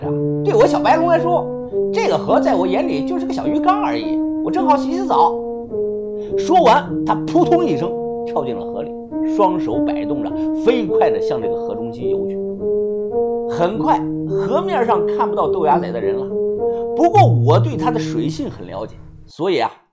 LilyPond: \new Staff \with { instrumentName = "tuba" } { \time 4/4 \tempo 4 = 105 d4 d'8 c'8 b4 g4 | c'2 d'4 dis'4 | c'4 ais4 gis4 g8 f8 | dis4 ais2. |
dis'4 d'4 dis'4 a4 | ais4 g4 gis4 ais4 | dis4 g4 gis4 g8 f8 | g8 gis8 ais4 ais,4 dis4 | }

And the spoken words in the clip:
这对我小白龙来说，这个河在我眼里就是个小鱼缸而已。我正好洗洗澡。说完，他扑通一声跳进了河里，双手摆动着，飞快地向这个河中心游去。很快，河面上看不到豆芽仔的人了。不过，我对他的水性很了解。所以啊，